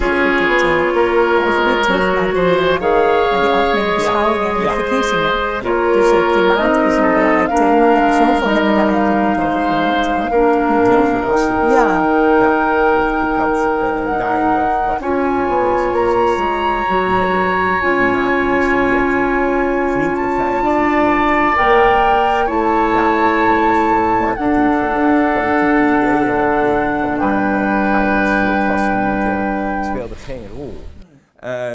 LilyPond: <<
  \new Staff \with { instrumentName = "flute" } { \time 4/4 \tempo 4 = 64 cis''2. f''4 | dis''2 cis''4 dis''4 | f''4 dis''8 f''2~ f''8 | g''2. fis''4 |
gis''4 ais''2 gis''4~ | gis''4. a''4. g''4 | a''2 fis''2~ | fis''4 g''2. | }
  \new Staff \with { instrumentName = "oboe" } { \time 4/4 gis'4 ais'4. c''8 cis''4~ | cis''4 c''4 ais'4. a'8 | ais'2 c''4 ais'4~ | ais'1 |
cis''1~ | cis''2 d''2 | cis''2 a'2~ | a'4 b'2. | }
  \new Staff \with { instrumentName = "clarinet" } { \time 4/4 f'2 fis'4 gis'4~ | gis'2 f'4 dis'4 | d'4 dis'2 d'4 | dis'1 |
f'2 fis'4 f'4~ | f'2. ais'4 | e'2 d'2~ | d'1 | }
  \new Staff \with { instrumentName = "bassoon" } { \time 4/4 cis'8 b8 ais8 gis8 fis8 f8 dis8 cis8 | gis2 ais4 c'4 | ais8 gis8 g4 gis4 ais4 | dis2. dis'4 |
cis'8 b8 ais8 gis8 fis4 cis'4~ | cis'2 d'4 ais4 | a2 d'2 | d4 g2. | }
>>